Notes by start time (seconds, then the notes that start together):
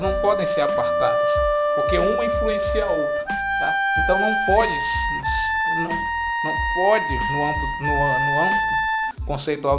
0.00 D5
3.26 G5
4.56 A#5
5.21 A5
5.87 A#5
7.82 A5